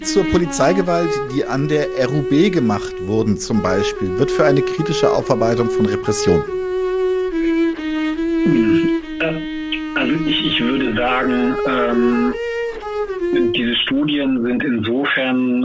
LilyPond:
\new Staff \with { instrumentName = "viola" } { \time 4/4 \tempo 4 = 141 dis'4 cis'4 gis'4 fis'4~ | fis'1~ | fis'16 gis'4 fis'2 gis'8.~ | gis'16 fis'2 gis'4 fis'8.~ |
fis'4~ fis'16 e'4 dis'4 e'8.~ | e'4~ e'16 dis'2~ dis'8.~ | dis'2 gis'2 | fis'8 gis'8 ais'4 gis'8. fis'16 f'4 | }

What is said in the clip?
zur Polizeigewalt, die an der RUB gemacht wurden, zum Beispiel? Wird für eine kritische Aufarbeitung von Repression? Äh, also ich, ich würde sagen, ähm, diese Studien sind insofern